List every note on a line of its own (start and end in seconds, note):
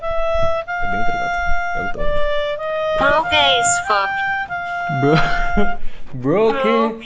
0.00 0.64 E5
0.66 1.94 F5
1.96 2.57 D5
2.57 3.21 D#5
3.21 3.83 F5
3.83 4.47 G5
4.48 5.75 F5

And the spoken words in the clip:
es bien interesante. Me gustó mucho. Bro gay as fuck. Bro... Bro, Bro ¿qué?